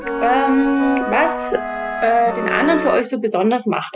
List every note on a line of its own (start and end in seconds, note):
0.00 0.76 A#3
0.00 0.77 C#4
0.00 1.50 F#4
0.00 0.75 C#5
0.76 1.51 B3
0.76 2.27 B3
0.76 1.53 D#5
1.50 2.24 G#3
1.50 2.25 G#4
1.50 2.28 E5
2.24 2.99 F#3
2.24 3.00 F#4
2.24 3.00 A4
2.24 3.00 D#5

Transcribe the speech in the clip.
ähm, was äh, den anderen für euch so besonders macht.